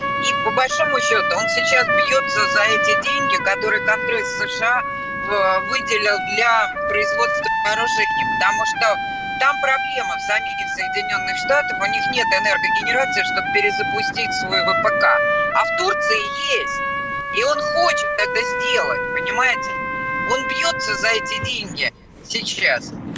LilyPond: \new Staff \with { instrumentName = "trumpet" } { \time 4/4 \tempo 4 = 89 cis''4 d''4 e''8. d''16 cis''4 | d''8 cis''8 b'2 cis''4~ | cis''4 fis''4 d''4 a''4~ | a''4 g''2. |
fis''4. g''8 a''4 fis''4 | g''4 fis''8 e''8 d''4 e''8 d''8 | cis''2 d''4 b'4~ | b'4 c''2. | }